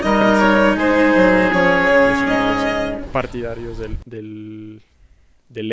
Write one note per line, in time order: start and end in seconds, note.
0.00 0.76 G3
0.00 1.50 D#4
0.00 0.76 A#4
0.00 0.39 D#5
0.39 0.76 C#5
0.76 1.13 G#3
0.76 3.01 G#4
0.76 1.52 C5
1.15 1.52 F#3
1.52 1.89 F3
1.52 3.03 C#4
1.52 2.26 C#5
1.90 2.26 C#3
2.26 3.01 G#2
2.26 3.01 D#5